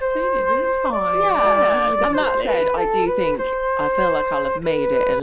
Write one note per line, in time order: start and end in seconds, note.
0.00 0.92 C5
0.92 2.13 D5
2.13 2.44 C5
2.46 2.76 B4
2.76 3.06 A4
3.06 3.36 B4
3.38 4.60 C5
4.63 5.20 B4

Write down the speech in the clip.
So you know, there's a time. Yeah. Yeah, and that said, I do think I feel like I'll have made it in